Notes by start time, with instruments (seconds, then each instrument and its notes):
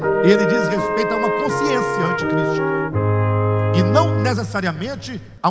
0.00 tuba G3, trombone D#4, horn A#4, trumpet A#4
0.74 tuba G#3, horn G#4, trumpet C5
1.46 tuba C#3, trombone F4, trumpet A#4
2.19 tuba D#3, trombone D#4, horn G4
2.56 trombone C#4
2.89 tuba G#2, trombone C4, horn D#4, trumpet G#4